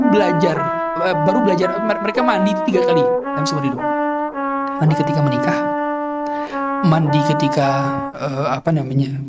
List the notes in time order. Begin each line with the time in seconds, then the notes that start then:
0.00 D4
0.56 E4
1.10 D4
1.61 E4
2.18 D#4
2.71 B3
3.22 C#4
3.78 D4
4.32 C#4
4.90 D4
6.49 C#4
7.07 D4
7.59 C#4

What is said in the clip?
belajar uh, baru belajar mereka mandi itu tiga kali dalam seumur hidup. Mandi ketika menikah, mandi ketika uh, apa namanya